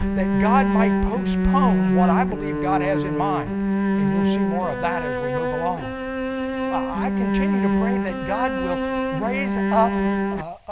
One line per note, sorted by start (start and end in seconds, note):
0.00 1.13 G3
1.15 2.30 F#3
2.30 3.46 D3
3.46 4.61 G3
4.61 5.76 B3
5.80 6.93 C4
6.93 8.08 G3
8.08 9.22 C4
9.22 10.37 G3